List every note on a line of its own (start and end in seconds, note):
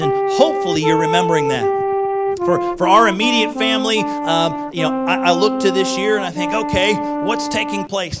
0.00 0.79 G4
0.80 1.57 A4
1.57 2.36 G4
2.36 2.76 F4
2.76 3.16 E4
3.17 3.53 D4
3.53 3.92 C4
3.92 4.71 D4
4.73 6.31 C4
6.32 7.87 D4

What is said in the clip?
And hopefully you're remembering that. For, for our immediate family, um, you know, I, I, look to this year and I think, okay, what's taking place?